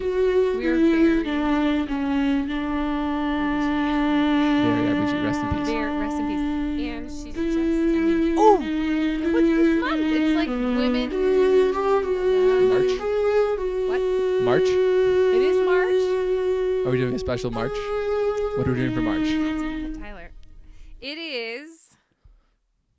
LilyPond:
\new Staff \with { instrumentName = "viola" } { \time 4/4 \tempo 4 = 96 fis'4 e'4 d'4 cis'4 | d'1~ | d'2.~ d'8. e'16~ | e'4.~ e'16 dis'4 e'4 dis'16~ |
dis'8. b4 fis'4 g'8 fis'8.~ | fis'8. gis'4 fis'2~ fis'16~ | fis'1 | gis'2 dis'2 | }